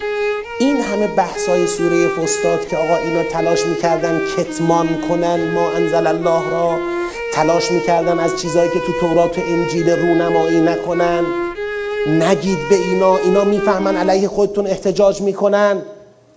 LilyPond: \new Staff \with { instrumentName = "violin" } { \time 4/4 \tempo 4 = 135 gis'4 ais'2 gis'4 | g'4 gis'4 ais'4. gis'8~ | gis'8 g'16 f'16 g'4 dis'2 | gis'2 fis'4 f'4 |
ais'2 fis'4 b'4~ | b'4 ais'4 gis'2~ | gis'8 fis'8 f'4 gis'2 | ais'4. gis'4 g'8 dis'4 | }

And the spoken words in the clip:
این همه بحثای سوره فستاد که آقا اینا تلاش می‌کردن کتمان کنن ما انزل الله را تلاش می‌کردن از چیزهایی که تو تورات و انجیل رونمایی نکنن. نگید به اینا اینا می‌فهمن علیه خودتون احتجاج می‌کنن.